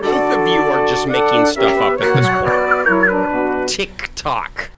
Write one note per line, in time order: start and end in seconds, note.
0.00 1.32 D3
0.00 1.09 F#4
0.00 1.07 A4
0.00 1.09 D5
1.07 1.54 A4
1.07 1.51 D5
1.07 1.53 F#5
1.32 1.54 D4
1.54 1.76 C#4
1.54 1.98 G4
1.54 1.75 A#4
1.54 1.98 E5
1.75 1.98 B3
1.75 1.96 B4
1.96 2.21 A#3
1.96 2.85 F#4
1.96 2.62 C#5
1.96 2.44 F#5
2.21 2.42 F#3
2.42 2.86 B3
2.42 2.85 D5
2.63 2.83 B4
2.83 3.29 F#3
2.83 3.07 E4
2.83 3.27 A#4
2.83 3.07 C#5
3.07 3.74 D4
3.07 3.73 B4
3.29 3.73 B2
3.29 3.74 F#4